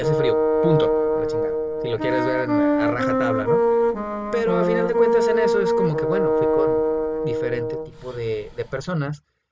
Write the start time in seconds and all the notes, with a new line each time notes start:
0.00 D#3
1.98 D#4
2.46 D4
2.96 C4
3.44 A#3
3.93 G#3
4.45 F3
4.91 A#3
5.91 D#3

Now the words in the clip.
hace frío, punto, a la chingada. Si lo quieres ver a raja tabla, ¿no? Pero al final de cuentas en eso es como que, bueno, fui con diferente tipo de, personas,